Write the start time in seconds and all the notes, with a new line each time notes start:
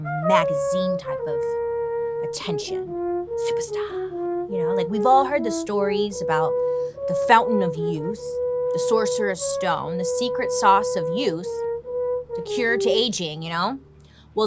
0.04 F5
0.23 D#5
0.39 C#5
1.04 C5
1.19 A#4
2.44 G#4
2.67 F#4
2.86 F4
3.27 A#4
3.68 G#4
3.90 F#4
4.09 F4
4.49 A#4
4.89 G#4
5.09 F#4
5.30 E4
5.69 G#4
6.11 B4
6.94 C#5
7.33 B4
7.75 G#4
7.96 A#4
8.16 B4
9.37 C#5
9.81 B4
11.41 A#4
11.84 B4
12.29 A#4
12.45 G#4
12.66 G4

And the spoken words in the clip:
magazine type of attention. Superstar. You know, like we've all heard the stories about the fountain of youth, the sorcerer's stone, the secret sauce of youth, the cure to aging, you know? Well,